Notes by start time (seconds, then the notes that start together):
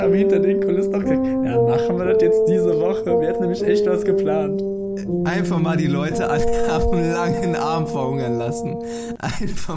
0.00 G3
1.03 C4
1.51 A#3
2.04 A3
3.07 A#3
3.58 G#3
4.03 G3
5.07 F3
6.11 A#3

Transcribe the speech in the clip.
haben hinter den Kulissen noch gesagt, ja, machen wir das jetzt diese Woche. Wir hätten nämlich echt was geplant. Einfach mal die Leute an, am langen Arm verhungern lassen. Einfach